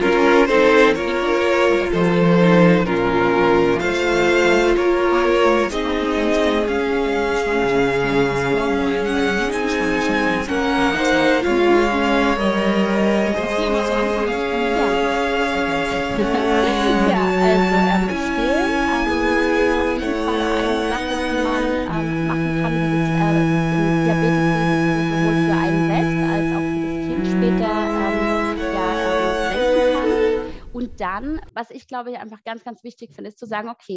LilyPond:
<<
  \new Staff \with { instrumentName = "violin" } { \time 4/4 \tempo 4 = 63 ais'8 c''8 cis''4 c''4 ais'4 | f''4 cis''4 dis''4 f''4~ | f''4. fis''8 gis''4 fis''4 | f''4 dis''2 f''4~ |
f''4 fis''4 a''4 gis''4~ | gis''4 fis''2 gis''4~ | gis''1~ | gis''4 e''4 fis''2 | }
  \new Staff \with { instrumentName = "violin" } { \time 4/4 f'8 a'8 ais'4 a'4 f'4 | c''4 ais'4 gis'2~ | gis'2. ais'8 c''8 | cis''2 c''4 cis''4~ |
cis''1 | gis'4 cis''4 b'2~ | b'1~ | b'2 cis''4 b'8 a'8 | }
  \new Staff \with { instrumentName = "viola" } { \time 4/4 cis'8 dis'8 f'4. dis'8 cis'4 | f'2 dis'4 cis'4~ | cis'2 dis'4 cis'8 dis'8 | f'8 cis'8 ais'4 gis'2~ |
gis'4 cis'4 fis'4 e'4~ | e'2 dis'4 e'4~ | e'1~ | e'2. dis'4 | }
  \new Staff \with { instrumentName = "cello" } { \time 4/4 cis'8 c'8 ais4 f4 ais,4 | a4 ais4 c'4 cis'4 | cis4 cis'4 c'4 ais4 | gis4 g4 gis4 cis'4~ |
cis'4 a8 gis8 fis4 cis'4 | b4 a4 b4 e4~ | e1~ | e8 fis8 gis4 a4 b4 | }
>>